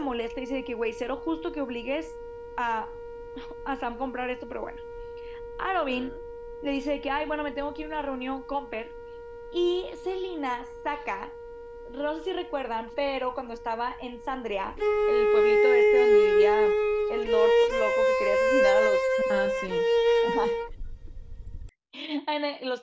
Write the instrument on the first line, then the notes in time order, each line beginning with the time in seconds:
violin
0.00 A#4
14.79 G#4
17.26 A#4
17.70 C5
19.69 A#4